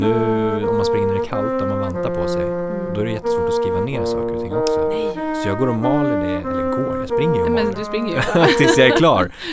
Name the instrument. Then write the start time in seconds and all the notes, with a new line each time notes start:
bassoon
0.00 A3
0.60 A#3
1.31 C4
1.92 F3
3.22 A#3
3.91 A#2
4.49 D#3
5.14 D#4
5.80 D4
6.43 C4
7.09 A#3
7.73 G#3
8.38 A#3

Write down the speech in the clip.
nu om man springer när det är kallt, om man vantar på sig, mm. då är det jättesvårt att skriva ner saker och ting också. Nej, Så jag går och maler det, eller går, jag springer ju och men maler. du springer ju. Tills jag är klar.